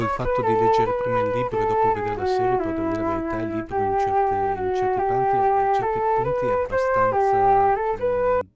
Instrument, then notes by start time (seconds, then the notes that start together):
flute
0.00 C#5
0.23 B4
0.42 A4
0.85 B4
1.51 A4
1.94 G#4
2.17 F#4
2.59 E4
3.70 G4
4.55 F#4
4.98 G4
5.82 A4
6.24 B4
6.71 C5
7.12 G4
7.75 A4
7.99 B4